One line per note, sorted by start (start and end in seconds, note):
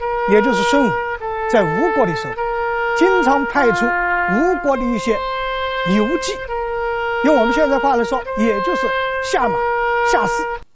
0.00 1.18 A#4
1.20 2.36 A4
2.36 3.53 A#4
3.53 4.71 F4
4.73 6.48 C5
6.48 8.25 A#4
8.25 9.40 C5
9.40 10.57 A#4